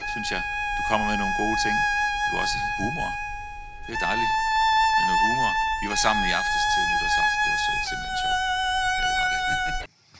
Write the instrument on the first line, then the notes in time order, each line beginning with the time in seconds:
violin
0.00 G#5
3.93 A5
5.89 G#5
7.86 F#5